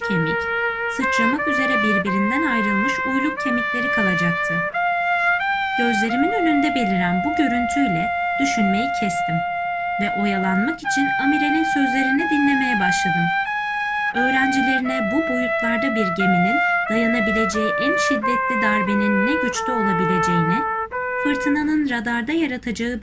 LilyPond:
\new Staff \with { instrumentName = "trumpet" } { \time 4/4 \tempo 4 = 89 ais'4. c''8 d''4 c''4~ | c''4 d''2 f''4 | g''4 f''2.~ | f''1 |
g''2 gis''4 g''4 | gis''4 g''4 e''2 | f''4 e''4 d''4 c''4 | b'4 a'2 b'4 | }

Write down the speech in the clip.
kemik, sıçramak üzere birbirinden ayrılmış uyluk kemikleri kalacaktı. Gözlerimin önünde beliren bu görüntüyle düşünmeyi kestim ve oyalanmak için amiralin sözlerini dinlemeye başladım. Öğrencilerine bu boyutlarda bir geminin dayanabileceği en şiddetli darbenin ne güçte olabileceğini, fırtınanın radarda yaratacağı